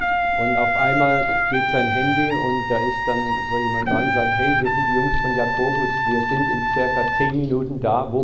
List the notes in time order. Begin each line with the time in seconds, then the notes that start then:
0.00 F5
1.53 G5
2.30 A#5
3.86 G5
4.64 A5